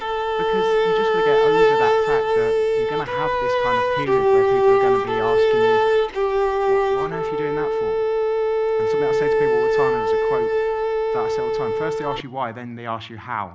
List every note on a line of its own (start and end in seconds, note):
0.00 3.05 A4
3.06 4.06 B4
4.06 5.07 G4
5.07 6.09 A4
6.14 7.10 G4
7.10 12.18 A4